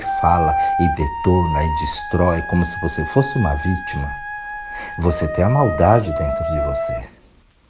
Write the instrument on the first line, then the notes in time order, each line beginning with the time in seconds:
flute
0.00 G5
0.97 A#5
1.94 G#5
5.05 D#5
6.04 E5